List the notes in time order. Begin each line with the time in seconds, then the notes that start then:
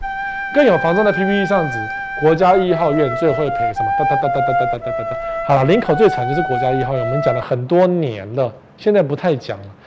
0.01 G5
2.38 F5
2.66 E5
3.45 F5
3.75 G5
4.22 F5
4.80 E5
5.83 F#5
6.89 E5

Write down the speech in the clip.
更有房仲在 PPT 上指，国家一号院最会赔什么？哒哒哒哒哒哒哒哒哒哒。好了，林口最惨就是国家一号院，我们讲了很多年了，现在不太讲了，